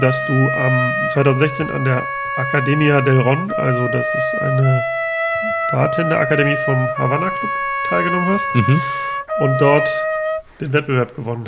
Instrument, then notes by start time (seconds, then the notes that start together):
trumpet
0.00 D#5
1.17 C#5
3.48 D#5
4.62 E5
5.80 D#5
6.95 C#5
9.28 D#5